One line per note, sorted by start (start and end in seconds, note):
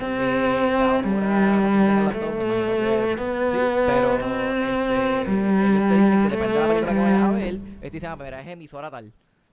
0.00 1.03 C4
1.03 2.09 G3
2.13 3.17 A3
3.17 4.20 B3
4.20 5.25 C4
5.26 6.30 G3
6.30 6.82 A3
6.88 7.40 G3